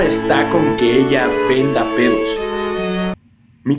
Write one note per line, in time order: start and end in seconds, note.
0.00 0.77 A2
0.00 0.78 C#4
0.00 0.78 E4
0.00 1.17 A4
0.78 2.36 A3
0.78 1.57 D4
0.78 1.17 F#4
1.17 1.57 G#4
1.17 1.57 B4
1.58 2.37 E4
1.58 3.14 A4
1.58 2.36 C#5
2.36 2.76 G#3
2.36 3.14 F#4
2.36 3.14 D#5
2.77 3.14 F#3